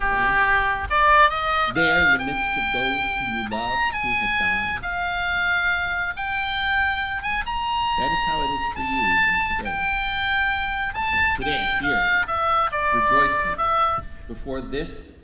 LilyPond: \new Staff \with { instrumentName = "oboe" } { \time 4/4 \tempo 4 = 137 g'2 d''4 dis''4 | f''4 g''2. | ais''4 gis''2 f''4~ | f''2 g''2~ |
g''8 gis''8 ais''2. | a''2 g''2~ | g''4 a''4 g''4 f''4 | e''4 d''2 e''4 | }